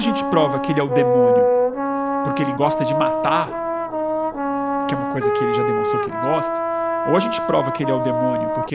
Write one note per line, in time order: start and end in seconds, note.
0.00 0.86 C#4
0.86 1.73 B3
1.73 2.60 C#4
2.60 3.47 D#4
3.47 3.90 E4
3.90 4.33 D#4
4.33 5.20 C#4
5.20 6.07 G#4
6.08 7.81 E4
7.81 8.68 D#4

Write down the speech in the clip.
gente prova que ele é o demônio porque ele gosta de matar, que é uma coisa que ele já demonstrou que ele gosta, ou a gente prova que ele é o demônio porque